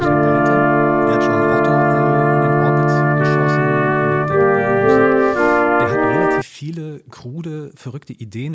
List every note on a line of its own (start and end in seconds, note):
0.00 4.29 D3
0.00 4.29 A3
0.00 3.19 F4
0.00 6.42 D5
3.19 4.27 F#4
4.29 4.80 G3
4.29 4.83 A#3
4.29 5.35 G4
4.80 5.34 A3
4.80 5.34 C4
5.34 6.42 A#3
5.34 5.88 D4
5.34 5.88 F4
5.90 6.42 D#4
5.90 6.42 G4